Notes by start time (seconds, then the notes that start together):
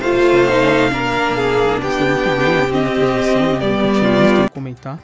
0.00 A3 F4 C5 F5
0.48 D#4
0.90 A#3 D4 A#4
1.36 G#4
1.81 B3 G4 G5
2.68 C4 D#5
3.60 G3 B3 D5
4.02 F4